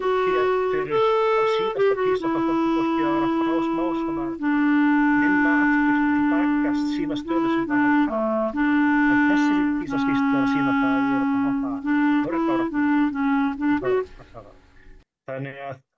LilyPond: \new Staff \with { instrumentName = "clarinet" } { \time 4/4 \tempo 4 = 137 fis'2 a'2 | g'8 fis'8 e'2.~ | e'2 d'2~ | d'1~ |
d'8 e'4 d'4 a4 d'8~ | d'2~ d'8 cis'4.~ | cis'2. d'4 | e'4 d'4 cis'4 d'8 fis'8 | }